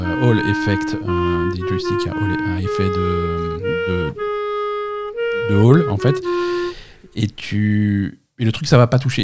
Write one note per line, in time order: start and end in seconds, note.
0.00 1.03 D#4
1.03 1.55 F4
1.58 1.81 F#4
1.81 2.07 F4
2.07 2.59 D#4
2.61 3.60 G#4
3.60 4.11 A#4
4.15 5.13 G#4
5.13 5.65 A#4
5.67 5.92 G#4
5.96 6.20 F#4
6.20 6.72 F4